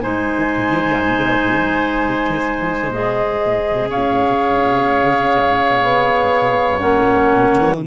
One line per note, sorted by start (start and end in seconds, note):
0.00 3.88 G#3
0.00 2.91 D#4
0.00 3.89 C5
0.00 2.90 G#5
2.91 6.78 G#4
2.91 3.88 D#5
3.88 5.82 C#4
3.88 7.74 C#5
3.88 6.79 F5
5.82 6.79 B3
6.78 7.74 A#3
6.78 7.74 C#4
6.78 7.74 F#5